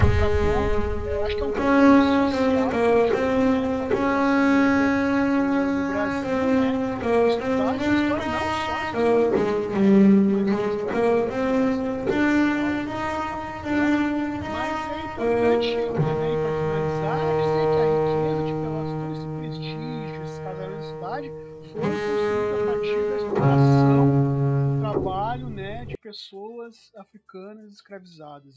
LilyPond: \new Staff \with { instrumentName = "double bass" } { \time 4/4 \tempo 4 = 77 gis2 cis'4 c'8 ais8 | c'4 cis'2. | c'4 ais8 c'8 d'8 dis'4 ais8 | gis8 g4 gis8 ais8 c'4 d'8~ |
d'8 dis'4 d'4 dis'4 ais8~ | ais8 dis2.~ dis8~ | dis1 | gis2 cis2 | }